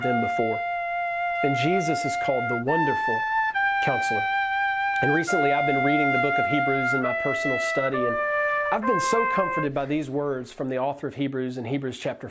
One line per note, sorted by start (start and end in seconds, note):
0.00 2.65 F5
2.66 3.53 A5
3.53 5.26 G5
5.26 7.02 F5
7.02 7.91 E5
7.92 8.80 D5
8.82 9.70 C5